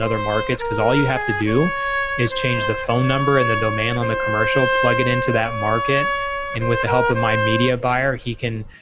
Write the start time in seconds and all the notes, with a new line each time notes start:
0.00 C5
0.59 A#4
1.14 G#4
1.46 C#5
2.30 C5
2.88 C#5
4.00 C5
5.43 C#5
6.60 C5
6.86 A#4
7.14 C5